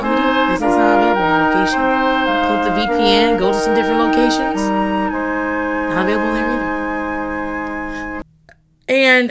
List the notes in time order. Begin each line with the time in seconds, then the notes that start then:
0.00 C4 D#4 C5 G#5
0.59 D4 F4 A#4 F5
1.14 D#4 G5
1.71 C4 C5
2.25 G#3 F5
2.85 A#3 D4 A#4
3.37 D#3 D#4 G5
3.99 D#4
4.53 G3 A#5
5.09 G#3 C5 G#5